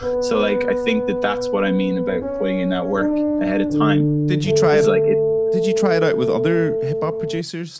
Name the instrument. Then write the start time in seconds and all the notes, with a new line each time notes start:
tuba
0.01 B3
2.21 C#4
2.97 D4
3.70 D3
4.45 A3